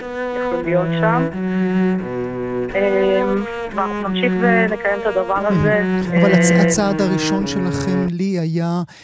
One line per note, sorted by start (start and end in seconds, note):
0.00 0.64 B3
0.64 1.32 E3
1.32 1.99 F#3
2.01 2.68 B2
2.72 3.37 B3
3.37 3.71 A#3
3.72 4.05 G#3
4.05 4.69 F#3
4.69 5.36 A#3
5.38 5.71 G#3
5.71 6.04 F#3
6.06 6.74 F3
6.75 7.40 D#3
7.40 8.08 C#3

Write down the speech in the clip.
יכלו להיות שם. אמ, ואנחנו נמשיך ונקיים את הדבר הזה. אבל אה, הצעד הראשון שלכם לי היה